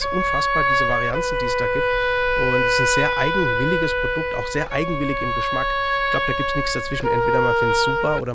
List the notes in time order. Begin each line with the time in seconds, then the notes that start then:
0.00 C#5
1.13 B4
4.70 C#5
7.03 A#4